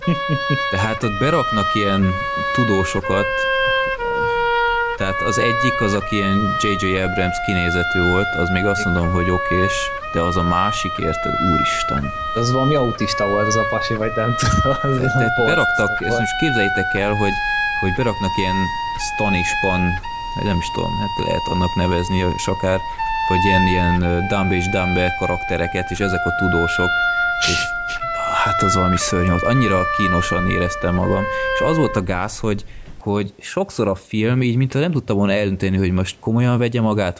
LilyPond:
\new Staff \with { instrumentName = "oboe" } { \time 4/4 \tempo 4 = 60 cis''4 dis''4 cis''4 c''4 | ais'4 cis''4 dis''4 f''4~ | f''4 cis''4 dis''4 e''4 | dis''4 cis''4 dis''4 f''4 |
fis''4 gis''4 ais''4 gis''4 | ais''2. a''4 | g''2 f''2 | e''4 d''2 c''4 | }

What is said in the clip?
Tehát ott beraknak ilyen tudósokat, tehát az egyik az, aki ilyen J.J. Abrams kinézetű volt, az még azt mondom, hogy okés, de az a másik, érted, úristen. Az valami autista volt az a pasi, vagy nem tudom. Az Tehát beraktak, ezt most képzeljétek el, hogy, hogy beraknak ilyen stanispan, nem is tudom, hát lehet annak nevezni, és akár, vagy ilyen, ilyen Dumb és Dumber karaktereket, és ezek a tudósok, és hát az valami szörnyű volt, annyira kínosan éreztem magam, és az volt a gáz, hogy, hogy sokszor a film így, mint nem tudta volna eldönteni, hogy most komolyan vegye magát,